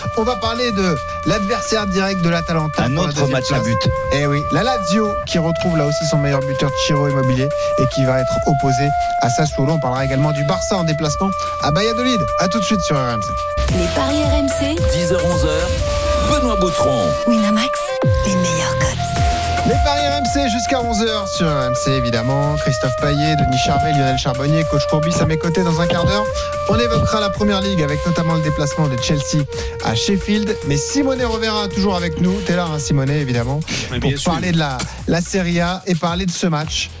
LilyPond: \new Staff \with { instrumentName = "flute" } { \time 4/4 \tempo 4 = 57 d''2. c''4 | d''4 e''4 c''4 d''8 e''8 | f''4 e''4. d''4.~ | d''4 e''4 c''4 d''4~ |
d''4 c''4 f''2 | d''4 dis''4 f''4 d''4 | ais'8 c''8 d''4 c''2 | ais'1 | }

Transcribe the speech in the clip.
On va parler de l'adversaire direct de l'Atalanta. Un la autre match à but. Eh oui, la Lazio qui retrouve là aussi son meilleur buteur Chiro Immobilier et qui va être opposé à Sassuolo. On parlera également du Barça en déplacement à Valladolid. À tout de suite sur RMC. Les paris RMC, 10h-11h, Benoît Boutron. Winamax, les meilleurs codes. Les paris RMC jusqu'à 11h sur RMC évidemment. Christophe Paillet, Denis Charvet, Lionel Charbonnier, coach Courbis à mes côtés dans un quart d'heure. On évoquera la première ligue avec notamment le déplacement de Chelsea à Sheffield. Mais Simonet Rovera toujours avec nous. T'es là, hein, Simonet, évidemment, pour bien sûr. parler de la, la Serie A et parler de ce match.